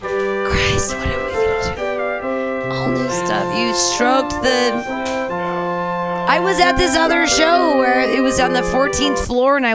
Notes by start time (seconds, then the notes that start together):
0.01 G3 G4 B4 D5
0.87 C4 C5 E5
1.09 B3
1.31 A3 A4 F5
1.76 B3 G4 D5 G5
1.98 F5
2.21 C4 C5 E5
2.62 C3
3.07 F3 F4 A5
3.55 F4
3.96 D4 D5
4.41 A#3 G5
4.86 C4 E4 C5
5.28 F3 F4 A5
6.60 C4 G5
6.84 E4
7.05 D4 D5 F5
7.27 B3 G4
7.50 C4 C5 D#5
8.37 F3 G#4 D5
8.82 G3 G4 B4
9.02 F4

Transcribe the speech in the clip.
Christ, what are we gonna do? All new stuff. You stroked the. I was at this other show where it was on the 14th floor, and I